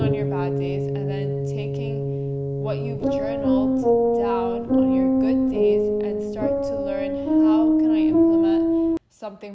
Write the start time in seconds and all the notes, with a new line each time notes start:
0.00 C#3
3.02 C#4
3.43 C4
3.82 A#3
4.69 C4
5.53 G#3
6.41 C#4
7.25 D#4
8.12 E4